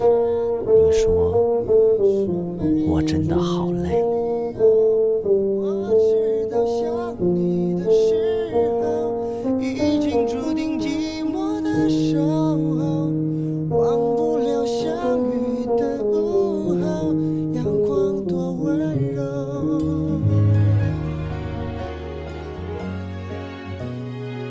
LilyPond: \new Staff \with { instrumentName = "tuba" } { \time 4/4 \tempo 4 = 92 ais4 a4 ais8 a8 g8 f8 | dis4 f4 ais4 a4 | g4 a4 ais4 f4 | a4 ais4. c'8 d'8 ais8 |
dis'2 dis2~ | dis4 ais2 b4 | ais8 gis8 g8 f8 dis4 gis8 g8 | f8 dis8 cis4 dis4 gis,4 | }